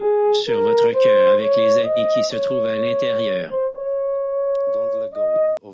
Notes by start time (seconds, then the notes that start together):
0.00 G#4
0.46 A#4
0.93 C5
1.39 C#5
1.83 D#5
2.30 C#5
3.50 C5
3.74 C#5
5.12 D#5